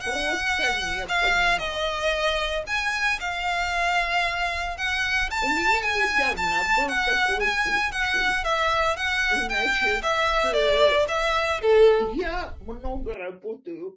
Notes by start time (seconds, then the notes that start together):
0.00 F#5
1.08 F5
1.58 D#5
2.66 G#5
3.20 F5
4.77 F#5
5.30 A5
5.82 G#5
6.36 A5
6.88 F#5
7.39 G#5
7.91 F#5
8.44 E5
8.96 F#5
9.49 G5
10.02 E5
10.53 D5
11.08 E5
11.61 A4